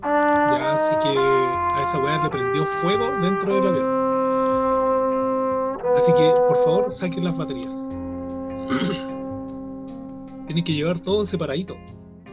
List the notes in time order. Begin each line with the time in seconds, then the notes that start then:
0.03 D4
0.60 D#4
1.15 F4
2.31 G4
3.48 C4
5.80 B3
6.92 C4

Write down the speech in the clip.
ya así que a esa wea le prendió fuego dentro del avión así que por favor saquen las baterías tienen que llevar todo separadito